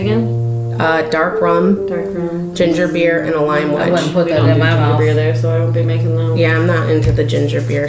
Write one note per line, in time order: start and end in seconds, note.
0.00 0.83 A#2
0.83 1.26 A#3
1.30 1.74 A3
1.75 2.15 G3
2.15 2.58 F3
2.60 3.45 D#3
3.45 4.32 F3
4.36 7.83 A#2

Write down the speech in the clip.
again? uh, dark rum, Dark rum. ginger beer, and a lime wedge. I wouldn't wedge. put we that don't in do my ginger mouth. beer there, so I won't be making them. Yeah, I'm not into the ginger beer